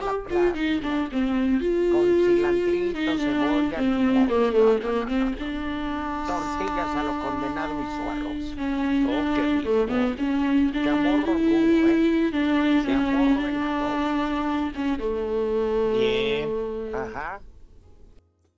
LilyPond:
\new Staff \with { instrumentName = "viola" } { \time 4/4 \tempo 4 = 112 g'8 f'8 dis'8 d'8 c'4 f'4~ | f'4. dis'8 d'4 c'4 | ais8 a8 ais8 c'8 d'2~ | d'1 |
cis'4 d'4 a8 b8 cis'4 | d'4 e'2 d'4 | cis'4 d'2~ d'8 cis'8 | a1 | }